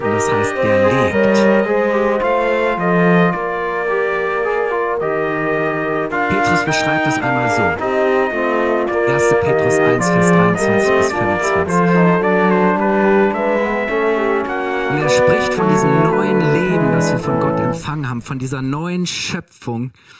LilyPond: <<
  \new Staff \with { instrumentName = "trumpet" } { \time 4/4 \tempo 4 = 108 dis''1 | f''4 dis''4 d''2~ | d''4 dis''2 f''4 | g''4 f''4 dis''2 |
d''4 dis''4 d''4 dis''4 | d''4 c''4 d''8 c''8 b'4 | e''2 fis''4 d''4 | cis''4 b'2 a'4 | }
  \new Staff \with { instrumentName = "horn" } { \time 4/4 ais'4 c''4 cis''4 c''4~ | c''4 a'4 ais'2~ | ais'1~ | ais'4. gis'8 g'4 f'4~ |
f'4 g'4 gis'4 g'4 | f'8 g'8 a'2 g'4 | b'4 a'8 g'8 fis'2~ | fis'2 e'8 d'8 cis'4 | }
  \new Staff \with { instrumentName = "trombone" } { \time 4/4 g'4. gis'8 ais'4 gis'8 g'8 | f'2. g'4 | gis'8 f'8 g'2 f'4 | dis'4 d'4 dis'4 c'4 |
ais2 f'4 ais8 c'8 | d'8 e'8 f'8 dis'8 d'2~ | d'8 b8 cis'2 b4 | a2 gis4 e4 | }
  \new Staff \with { instrumentName = "cello" } { \time 4/4 dis'8 d'8 c'4 g4 gis4 | a4 f4 ais2~ | ais4 dis2 d'4 | dis'4 ais4 c'4 a4 |
ais4 dis4 f4 g8 a8 | ais4 f4 fis4 g4 | gis4 a4 ais4 b4 | fis8 e8 d4 e4 a,4 | }
>>